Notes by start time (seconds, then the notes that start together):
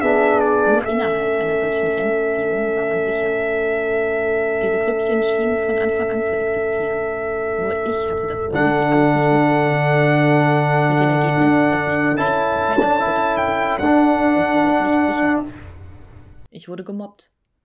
0.00 B3 D4 G#4 E5
0.40 D5
0.82 A3 C#4 A4 E5
8.52 D3 D4 F#5
11.37 D4
12.17 C#4 E4 A5
12.80 D4
12.99 E4
13.37 G5
13.78 D4 F#5